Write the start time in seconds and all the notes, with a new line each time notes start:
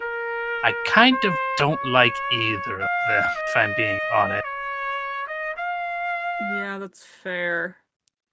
0.00 A#4
1.11 C5
1.69 C#5
2.79 F5
3.35 D#5
4.43 C#5
5.27 D#5
5.56 F5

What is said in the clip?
I kind of don't like either of them, if I'm being honest. Yeah, that's fair.